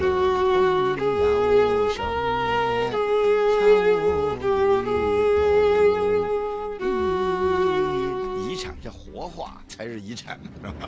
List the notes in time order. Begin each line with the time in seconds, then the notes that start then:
0.00 F#4
0.98 G#4
1.97 A#4
2.91 G#4
4.41 G4
4.85 G#4
6.78 F#4